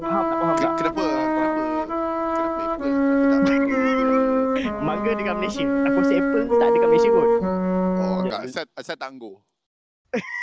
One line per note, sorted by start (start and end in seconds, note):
0.00 0.92 E4
0.94 1.87 D#4
1.87 2.78 E4
2.78 3.68 C#4
3.68 4.61 C4
4.63 5.53 G#3
5.53 6.45 C#4
6.48 7.40 A#3
7.40 8.30 F#3